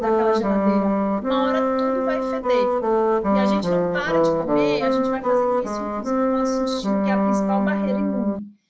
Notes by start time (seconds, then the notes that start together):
0.00 A3
0.42 G3
1.23 C4
2.42 B3
2.80 A3
3.23 G3
3.62 F3
4.05 E3
4.45 D3
4.79 C4
5.22 B3
5.63 G#3
6.03 C4
6.82 G3